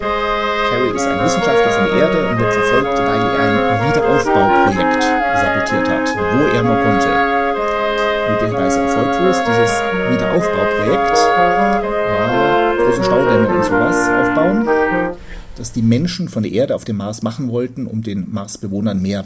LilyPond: <<
  \new Staff \with { instrumentName = "flute" } { \time 4/4 \tempo 4 = 127 dis''2 f''2 | dis''2 f''2~ | f''4 g''4 gis''8 fis''8 f''8 dis''8 | gis''2 f''2 |
dis''2 f''2~ | f''4 dis''2 f''4~ | f''4 dis''4 f''4 cis''4 | c''4 ais'2. | }
  \new Staff \with { instrumentName = "oboe" } { \time 4/4 c''2 cis''2~ | cis''4 c''4 cis''2~ | cis''8 c''8 ais'4 gis'2~ | gis'4 c''4 cis''2 |
c''2 cis''2~ | cis''2 c''4 cis''4~ | cis''4 c''2~ c''8 ais'8~ | ais'8 a'8 f'2 g'4 | }
  \new Staff \with { instrumentName = "clarinet" } { \time 4/4 gis'2. ais'4~ | ais'4 gis'2. | ais'8 gis'8 g'8 f'8 dis'4 cis'4 | dis'4 gis'2.~ |
gis'1 | ais'2 gis'2~ | gis'2 f'4. fis'8~ | fis'8 f'16 dis'16 d'2 dis'4 | }
  \new Staff \with { instrumentName = "bassoon" } { \time 4/4 gis2 cis'8 c'8 ais8 gis8 | fis4 gis4 cis4 cis'8 c'8 | ais4 dis'8 cis'8 c'4 cis'4 | c'4 gis4 cis'2 |
gis2 cis'4. c'8 | ais8 gis8 fis4 gis4 cis8 dis8 | f8 g8 gis4 a4 ais8 fis8 | dis8 f8 ais,2 dis8 f8 | }
>>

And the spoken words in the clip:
Carrie ist ein Wissenschaftler von der Erde und wird verfolgt, weil er ein Wiederaufbauprojekt sabotiert hat, wo er nur konnte. Möglicherweise erfolglos. Dieses Wiederaufbauprojekt war große Staudämme und sowas aufbauen, dass die Menschen von der Erde auf dem Mars machen wollten, um den Marsbewohnern mehr